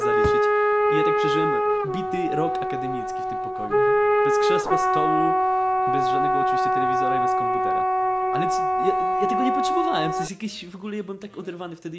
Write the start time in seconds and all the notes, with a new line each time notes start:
0.00 G#4
1.87 F#4
3.70 G#4
4.69 F#4